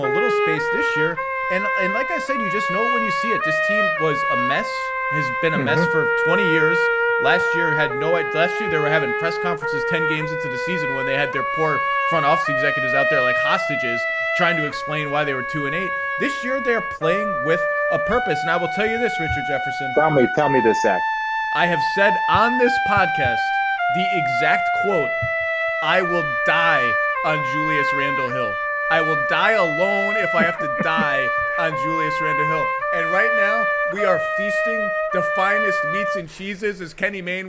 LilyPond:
\new Staff \with { instrumentName = "trumpet" } { \time 4/4 \tempo 4 = 53 gis'8 ais'8 c''4 cis''4 dis''8 cis''8 | c''4 ais'2 gis'4~ | gis'8 ais'8 b'4 cis''4 dis''4 | e''4 cis''2 d''4 |
fis''2 a''2 | g''4 f''4 e''4 d''4 | c''4 d''4 e''4 d''4 | c''4 d''4 dis''4 d''4 | }